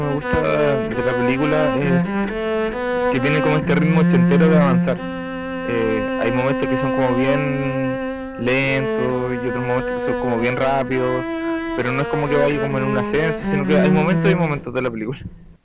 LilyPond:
\new Staff \with { instrumentName = "cello" } { \time 4/4 \tempo 4 = 132 c'8 b8 a4 b4 c'4 | f8 g8 a4 b4 c'4 | f2. c'4~ | c'1~ |
c'2. a4 | b1 | e'2 ais4 b8 a8 | gis4 a8 g8 fis4 e4 | }